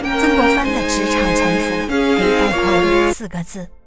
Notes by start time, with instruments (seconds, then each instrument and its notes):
0.00 cello A#3, viola C#4, violin A#4 G5
0.61 cello G#3, viola D#4, violin C5 G#5
1.88 cello C#4, viola C#4, violin G#4 F5
2.17 cello C4, viola D#4
2.50 cello A#3, viola F4, violin C#5
2.82 cello G#3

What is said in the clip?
曾国藩的职场沉浮可以概括为四个字：